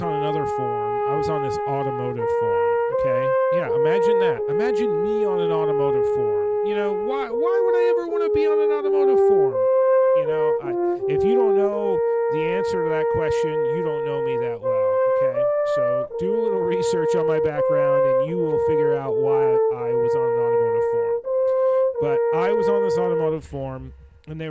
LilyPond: \new Staff \with { instrumentName = "horn" } { \time 4/4 \tempo 4 = 82 gis'2. ais'4 | c''4 ais'4 gis'2~ | gis'2 ais'4 gis'4 | g'4 c''4 ais'8 f'8 g'4 |
ais'1 | c''4 d''4 ais'2 | c''4 ais'4 a'4 ais'4~ | ais'4 c''4 ais'2 | }